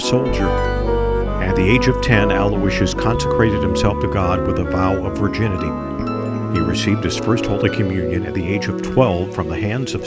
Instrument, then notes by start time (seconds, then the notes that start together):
bassoon
0.00 B2
0.42 B3
0.85 A#3
1.25 G#3
1.46 A#3
1.67 B3
2.10 E3
2.53 F#3
2.93 B3
4.19 C4
4.62 C#4
5.02 G#3
7.13 C#3